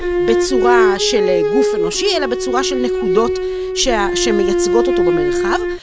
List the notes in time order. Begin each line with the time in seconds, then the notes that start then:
0.00 F4
0.48 F#4
0.95 G#4
1.94 F#4
3.84 F4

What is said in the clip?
בצורה של אה, גוף אנושי, אלא בצורה של נקודות ש... שמייצגות אותו במרחב,